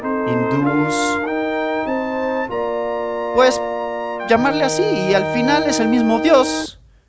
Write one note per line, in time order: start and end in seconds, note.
0.00 0.63 C4
0.00 0.60 D#4
0.00 0.63 A4
0.00 0.65 C5
0.60 1.22 D4
0.60 1.22 F4
0.60 1.86 A#4
0.60 1.26 F5
1.22 1.84 D#4
1.22 2.47 D#4
1.22 1.86 G5
1.85 2.47 C4
1.85 2.49 C5
1.85 2.48 A5
2.47 4.34 A#3
2.47 4.33 F4
2.47 4.36 D5
2.47 4.19 A#5
4.19 6.66 G5
4.33 5.42 D#3
4.33 6.65 D#4
4.33 6.66 A#4
5.42 6.66 D#4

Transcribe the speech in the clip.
hindús, puedes llamarle así y al final es el mismo Dios,